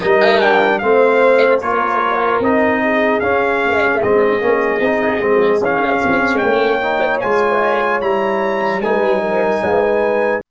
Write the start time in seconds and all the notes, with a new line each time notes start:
0.00 G3 D#4 A#4 D#5
0.40 D4 G5
0.78 A3 C4 C5 F5
1.61 A#3 F4 A#4 C#5
2.40 C4 D#4 D#5
2.84 G#4
3.20 C#4 F5
4.02 G#3 C4 D#5
4.41 A#3 C#4
4.79 C4 D#4
5.20 G#3 C4
5.60 C#4 F5
6.03 C4
6.37 A#3 C#5 G5
6.81 D#4
7.20 G#3 F4 G#5
8.01 G3 E4 A#5
8.81 D#4 B4 G#5
9.21 A#4
9.62 G#3 B4